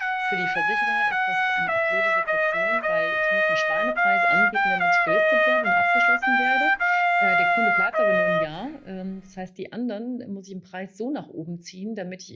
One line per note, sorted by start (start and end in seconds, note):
0.00 0.55 F#5
0.55 1.11 G#5
1.11 1.67 F#5
1.67 2.24 E5
2.26 2.52 D#5
2.52 2.80 E5
2.82 3.95 D#5
3.95 4.52 F5
4.53 4.79 G5
4.79 5.07 F5
5.07 5.63 D#5
5.64 6.20 F5
6.21 6.78 G5
6.79 7.92 F5
7.93 8.49 D#5